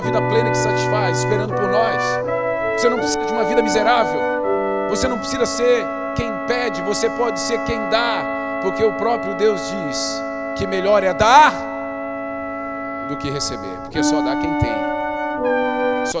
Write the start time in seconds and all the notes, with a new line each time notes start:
0.00 B2 D4 F#4 B4
1.49 B3 F#4 B4 D5
2.24 C#4 E4 E5
2.60 A4
2.94 D4 F#5
3.70 B3 B4
4.42 G3 E5
5.16 A3 C#4 A4
13.93 D4 F#5
14.63 C#4
15.37 B3 B4 G5